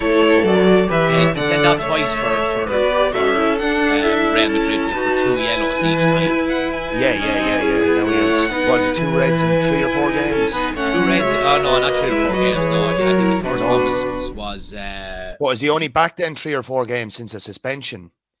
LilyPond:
<<
  \new Staff \with { instrumentName = "violin" } { \time 4/4 \tempo 4 = 134 cis''4 d''4 e''4 fis''4 | e''2 d''4 e''4 | fis''4 e''4 a''2 | gis''2~ gis''8 fis''8 gis''4~ |
gis''2 fis''2 | gis''1 | fis''4 e''4 dis''4 e''8 dis''8 | cis''2 b'2 | }
  \new Staff \with { instrumentName = "violin" } { \time 4/4 a'2 b'8 cis''8 d''4 | cis''2 b'4 a'4~ | a'2. b'4~ | b'1 |
dis''4 gis'4 cis''4 b'4~ | b'2. a'8 b'8 | cis''2 b'2~ | b'4 ais'4 fis'2 | }
  \new Staff \with { instrumentName = "viola" } { \time 4/4 e'4 fis'4 g'4 a'4~ | a'2 fis'8 g'8 fis'8 e'8 | d'4 e'2 fis'4 | e'1 |
dis'4 e'2 dis'4 | e'2.~ e'8 dis'8 | cis'4 fis'2 e'8 fis'8 | gis'4 fis'8 e'8 d'2 | }
  \new Staff \with { instrumentName = "cello" } { \time 4/4 a4 fis4 e4 d4 | a2 b4 cis'4 | d'2 cis'4 dis'4 | e'4 e4 e'4. dis'8 |
cis'8 c'8 cis'8 b8 a4 b4 | e2 e'8 dis'8 cis'8 b8 | a8 fis8 gis8 ais8 b8 ais8 gis8 fis8 | e4 fis4 b,2 | }
>>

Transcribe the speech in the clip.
before. Yeah, he's been sent off twice for for for um, Real Madrid, but for two yellows each time. Yeah, yeah, yeah, yeah. Now he has was it two reds in three or four games? Two reds. Oh no, not three or four games. No, I think the first No. one was was. Uh, What is he only back then three or four games since a suspension?